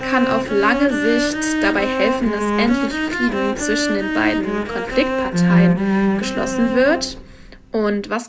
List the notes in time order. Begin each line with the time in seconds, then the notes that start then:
0.00 C4
0.47 C#4
0.89 D4
1.33 D#4
1.76 C4
2.23 G#3
2.68 C#4
2.90 D#4
3.11 F4
3.32 C4
3.59 D4
3.99 D#4
4.44 G#3
4.66 A#3
4.90 C4
5.33 F3
5.76 G3
6.20 C4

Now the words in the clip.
kann auf lange Sicht dabei helfen, dass endlich Frieden zwischen den beiden Konfliktparteien geschlossen wird? Und was